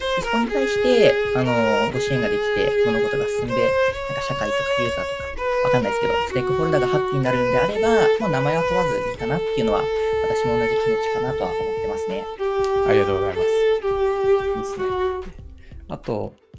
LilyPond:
\new Staff \with { instrumentName = "violin" } { \time 4/4 \tempo 4 = 126 c''8 ais'8 gis'2 ais'4 | gis'2.~ gis'16 c''8.~ | c''16 cis''2. b'8.~ | b'16 ais'4 fis'2 b'8.~ |
b'16 a'4 b'2 a'8.~ | a'1~ | a'2 g'2 | a'4 g'2 fis'4 | }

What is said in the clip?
でそこに対して、あの、ご支援ができて物事が進んで、なんか社会とかユーザーとか、わかんないですけど、ステークホルダーがハッピーになるんであれば、もう名前は問わずいいかなっていうのは、私も同じ気持ちかなとは思ってますね。ありがとうございます。いいですね。あと、